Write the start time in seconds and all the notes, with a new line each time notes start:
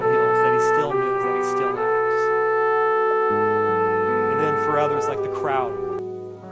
0.00 A4
0.89 G4
1.75 A4
5.15 G4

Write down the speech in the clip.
heals, that He still moves, that He still acts. And then for others, like the crowd,